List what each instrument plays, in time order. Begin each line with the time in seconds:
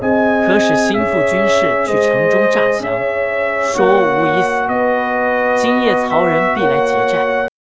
0.00 tuba C4, trombone G#4, horn D#5, trumpet G#5
0.93 tuba C#4, horn C#5, trumpet E5
1.87 tuba G#3, horn C5, trumpet D#5
2.79 tuba C#4, horn C#5, trumpet E5
3.73 tuba A#3, trombone F#4, trumpet F#5
4.68 tuba B3, horn B4, trumpet D#5
6.10 trumpet E5
6.55 tuba A#3, horn C#5, trumpet F#5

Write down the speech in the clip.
可使心腹军士去城中诈降，说吾已死。今夜曹仁必来劫寨，